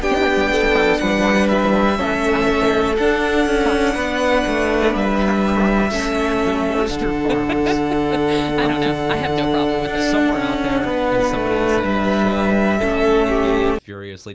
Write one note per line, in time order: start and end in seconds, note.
0.00 0.98 B3
0.00 1.97 D4
0.00 0.50 G4
0.00 0.98 G5
0.51 1.00 A4
0.98 1.99 G3
0.98 1.97 B4
0.98 1.47 F#5
1.48 2.95 E5
1.97 2.97 A3
1.97 2.95 C#4
1.97 3.94 A4
2.97 5.90 D4
2.97 3.46 D4
2.97 4.93 F#5
3.46 3.95 C#4
3.94 4.45 B3
3.94 5.91 B4
4.47 4.94 A3
4.94 5.90 G3
4.94 6.88 E5
5.90 6.88 A3
5.90 6.89 C#4
5.90 10.84 A4
6.88 9.84 D3
6.88 12.79 D4
6.88 11.80 F#5
9.85 10.34 D4
10.34 10.83 C#4
10.84 11.33 B3
10.84 12.78 B4
11.33 11.82 A3
11.82 12.81 G3
11.82 13.79 E5
12.78 13.79 A3
12.78 13.78 C#4
12.78 13.27 A4
13.28 13.78 G4